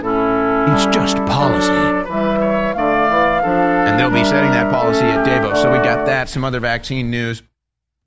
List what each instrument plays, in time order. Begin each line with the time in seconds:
0.00 bassoon A2, clarinet C#4, oboe E4, flute A4
0.70 bassoon G3
1.37 bassoon F#3, clarinet D4, oboe A4, flute D5
2.04 bassoon E3, clarinet G3, oboe B4, flute E5
2.40 oboe C#5
2.72 bassoon D3, clarinet A3, oboe D5, flute F5
3.09 bassoon E3
3.42 bassoon F3, clarinet D4, oboe A4
4.09 bassoon G3, oboe A#4, flute E5
4.79 bassoon A3, clarinet C#4, oboe A4
5.14 oboe G4
5.48 bassoon D3, clarinet A3, oboe F#4, flute D5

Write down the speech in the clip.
It's just policy. And they'll be setting that policy at Davos. So we've got that, some other vaccine news,